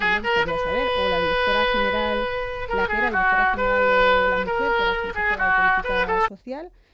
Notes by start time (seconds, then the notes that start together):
0.00 G#4
0.23 A#4
0.46 B4
2.68 A#4
2.88 G#4
3.12 F#4
3.57 B4
4.46 A#4
5.15 G#4
5.38 F#4
5.84 B4
6.07 A4